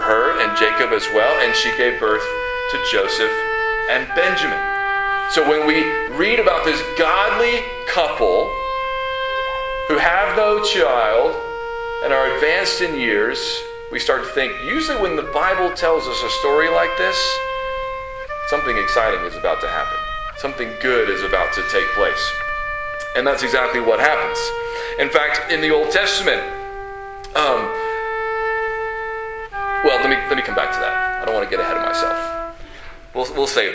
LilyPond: \new Staff \with { instrumentName = "oboe" } { \time 4/4 \tempo 4 = 59 e'4 a'4 b'4 a'4 | g'4. a'8 b'2 | c''2 ais'2~ | ais'2 dis''4 cis''8 c''8~ |
c''2 d''4 dis''4 | d''2. ais'4~ | ais'4 g'2 a'4~ | a'4 g'4 fis'4 e'4 | }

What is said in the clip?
her and Jacob as well, and she gave birth to Joseph and Benjamin. So when we read about this godly couple who have no child and are advanced in years, we start to think usually when the Bible tells us a story like this, something exciting is about to happen. Something good is about to take place. And that's exactly what happens. In fact, in the Old Testament, um, well, let me, let me come back to that. I don't want to get ahead of myself. We'll, we'll save